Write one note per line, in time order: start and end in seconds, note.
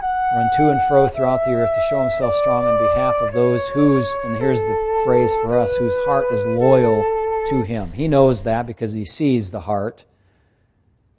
0.00 1.09 F#5
1.14 2.21 E5
2.21 3.30 D5
3.31 4.39 C#5
4.39 5.48 A4
5.50 6.60 B4
6.60 7.69 A4